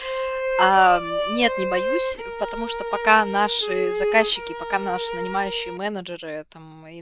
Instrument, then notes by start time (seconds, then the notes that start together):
violin
0.00 C5
0.72 D5
1.42 C5
2.17 A#4
3.59 G#4
4.34 A#4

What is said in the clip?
А, нет, не боюсь, потому что пока наши заказчики, пока наши нанимающие менеджеры там, и